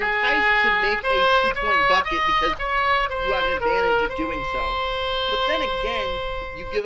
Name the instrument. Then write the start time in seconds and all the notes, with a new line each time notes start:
oboe
0.00 G#4
1.03 C5
1.55 C#5
2.04 D#5
2.59 C#5
3.09 C5
3.60 A#4
4.09 C5